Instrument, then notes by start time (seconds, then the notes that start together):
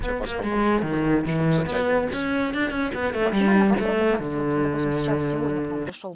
cello
0.02 B3
0.25 A#3
0.43 G#3
0.82 D#3
1.25 E3
1.66 B3
2.12 C#4
2.54 D4
2.70 C#4
2.94 B3
3.13 A3
3.31 G3
3.79 A3
4.19 D3